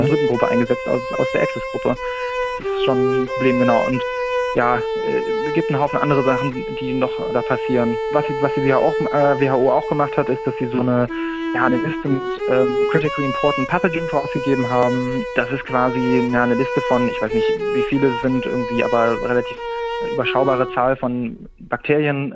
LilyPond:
\new Staff \with { instrumentName = "violin" } { \time 4/4 \tempo 4 = 92 a'8 b'8 c''2 b'4 | g'4 c''4 b'4 a'4~ | a'4 b'4 a'2~ | a'1~ |
a'4 e'4. fis'8 gis'4 | cis''4 b'2. | ais'4 b'4. a'8 gis'8 ais'8 | b'2 ais'4 fis'4 | }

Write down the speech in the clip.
und dritten Gruppe eingesetzt, aus, aus der Access-Gruppe. Das ist schon ein Problem, genau. Und ja, äh, gibt einen Haufen andere Sachen, die noch da passieren. Was, was die WHO auch, äh, WHO auch gemacht hat, ist, dass sie so eine, ja, eine Liste mit ähm, critically important pathogens rausgegeben haben. Das ist quasi ja, eine Liste von, ich weiß nicht, wie viele sind irgendwie, aber relativ überschaubare Zahl von Bakterien.